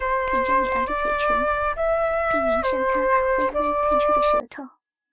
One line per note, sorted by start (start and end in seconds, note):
0.00 0.87 C5
0.87 1.75 D5
1.76 2.62 E5
2.62 3.51 C5
3.53 4.40 D5